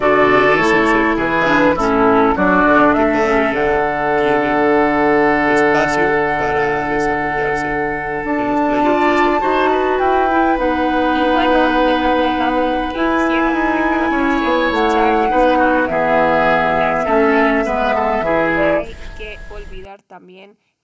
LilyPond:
<<
  \new Staff \with { instrumentName = "flute" } { \time 4/4 \tempo 4 = 102 d''4 cis''4 b'4 a'4 | d''4 e''4 fis''2~ | fis''1~ | fis''2 a''2~ |
a''4 g''4 fis''2~ | fis''2 gis''2~ | gis''4 fis''2 e''4~ | e''2.~ e''8 d''8 | }
  \new Staff \with { instrumentName = "oboe" } { \time 4/4 a'2 gis'4 e'4 | fis'4 a'2.~ | a'1~ | a'2. d''4 |
c''8 b'2.~ b'8~ | b'1 | cis''2 b'8 fis'8 gis'4~ | gis'4 a'4 b'8 a'8 gis'4 | }
  \new Staff \with { instrumentName = "clarinet" } { \time 4/4 fis'4 e'4. d'8 cis'4 | d'4. cis'8 d'2~ | d'1~ | d'2. f'4 |
fis'4. e'8 dis'2~ | dis'2 e'2~ | e'2 dis'4 b4~ | b4 cis'4 b4 e'4 | }
  \new Staff \with { instrumentName = "bassoon" } { \time 4/4 d4 a4 e4 a,4 | fis8 d8 a4 d2~ | d1~ | d2 d'2 |
dis'4 e'4 b2~ | b2 e'4 dis'4 | cis'8 b8 a4 b4 e4~ | e4 a4 gis4 e4 | }
>>